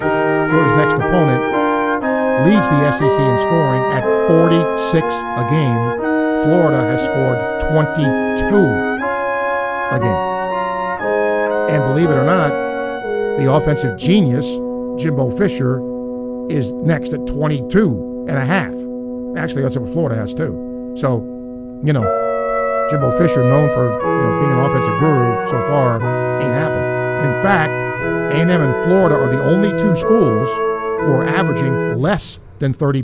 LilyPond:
<<
  \new Staff \with { instrumentName = "trumpet" } { \time 4/4 \tempo 4 = 60 ais'4 g''4 gis''4 ais''4 | gis''2 fis''2 | gis''8 fis''8 gis''4 ais''4 gis''8 fis''8~ | fis''2 dis''2~ |
dis''1~ | dis''2 e''4 dis''4 | cis''2 b'2~ | b'2 cis''4 b'4 | }
  \new Staff \with { instrumentName = "horn" } { \time 4/4 g'8 gis'8 ais'4 c''8 d''8 dis''4~ | dis''4 ais'2. | gis'4 cis''2 c''4 | cis''4 ais'4 b'2~ |
b'1~ | b'2 cis''4 b'4~ | b'4 ais'4 fis'2 | gis'8 a'8 b'4. a'4 gis'8 | }
  \new Staff \with { instrumentName = "trombone" } { \time 4/4 dis'8 f'8 g'8 f'8 dis'8 f'8 g'4 | c'4 f'4 dis'2~ | dis'4 f'4 fis'8 f'8 dis'4 | cis'4 fis'2.~ |
fis'1~ | fis'1 | gis'4 fis'8 e'8 dis'2 | e'1 | }
  \new Staff \with { instrumentName = "tuba" } { \time 4/4 dis4 dis'8 d'8 c'4 g4 | a4 ais4 dis'4 cis'4 | c'4 cis'4 fis4 gis4 | ais4 gis8 fis8 b2~ |
b1~ | b2 ais4 b4 | e4 fis4 b,2 | e8 fis8 gis8 e8 a4 e4 | }
>>